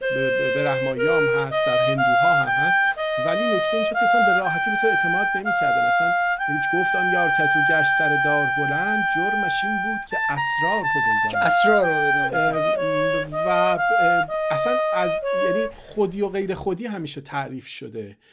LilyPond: \new Staff \with { instrumentName = "clarinet" } { \time 4/4 \tempo 4 = 122 c''2 ais'4 dis''4 | f''4 g''4 dis''2 | f''4 g''2 f''4~ | f''4 g''2.~ |
g''1~ | g''8 a''8 ais''4 a''4 f''4 | g''4 f''8 dis''8 cis''4 dis''4 | f''4 dis''2 cis''4 | }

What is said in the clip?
برهمایی هم هست در هندوها هم هست. ولی نکته اینجاست که اصلا به راحتی به تو اعتماد نمی‌کردن. اصلا هیچ گفت آن یار که او گشت سر دار بلند جرمش این بود که اسرار هویدا اسرار و اصلا از یعنی خودی و غیر خودی همیشه تعریف شده